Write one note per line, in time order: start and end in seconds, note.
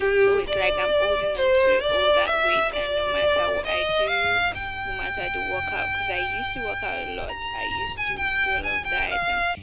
0.00 0.44 G4
0.47 1.36 D5
1.36 1.80 C5
1.80 2.26 D5
2.26 2.71 E5
2.73 3.63 D5
3.64 4.07 D#5
4.07 4.53 F5
4.54 7.27 G5
7.28 7.96 A#5
7.96 8.17 G#5
8.17 8.62 G5
8.63 8.84 G#5
8.84 9.07 G5
9.10 9.55 F5